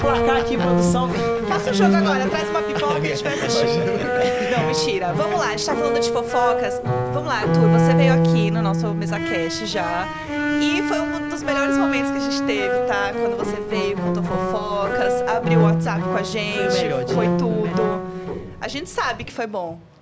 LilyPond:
\new Staff \with { instrumentName = "double bass" } { \time 4/4 \tempo 4 = 105 ais4 f4 ais8 gis8 g4 | gis2 ais4 b4 | dis4 gis4 ais4 b4 | b,4 e2. |
e'4 dis'4 d'2 | cis'2 b4 ais8 gis8 | fis8 f8 fis4 b4 e4 | fis4 b4 f4 fis4 | }